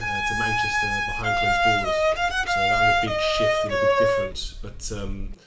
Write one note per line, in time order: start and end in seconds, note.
0.00 1.23 G#5
1.23 1.84 F5
1.84 2.15 D#5
2.15 2.30 F5
2.30 2.45 F#5
2.46 3.06 F5
3.06 3.69 D#5
3.69 4.31 C#5